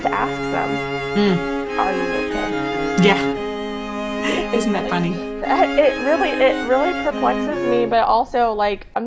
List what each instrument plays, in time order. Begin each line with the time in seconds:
0.00 cello C#3, viola C#4, violin G#4 F5
1.25 cello C#4
1.66 cello C4, viola D#4, violin G#5
1.88 viola C#4
2.12 viola D#4
2.31 cello G#3, violin F#5
2.51 cello C#3, violin F5
2.72 cello D#3, viola C#4
2.96 cello F3
3.15 cello C#3
3.34 cello G#3, viola C4, violin D#5
5.43 cello C#4, viola C#4, violin F5
5.81 cello C4, viola D#4, violin G#5
6.05 viola C#4
6.25 viola D#4
6.49 violin F#5
6.65 viola C#4, cello C#4, violin F5
7.09 cello G#3, viola C4, violin D#5
7.50 cello C#3, viola F4, violin C#5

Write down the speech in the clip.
to ask them, mm. "Are you okay?" Yeah, isn't that funny? It really, it really perplexes me, but also like I'm